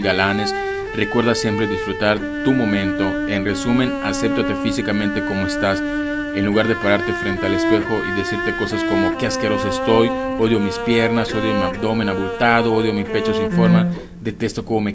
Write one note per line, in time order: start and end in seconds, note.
0.02 0.86 G4
0.86 2.16 A4
2.19 3.48 D4
3.48 4.78 C#4
4.78 6.52 D4
6.52 7.37 F4
7.37 7.80 E4
7.83 8.70 F4
8.70 9.13 E4
9.13 10.42 C4
10.42 11.29 A#3
11.30 11.74 C4
11.75 13.05 A#3
13.07 13.50 A3
13.50 13.93 F3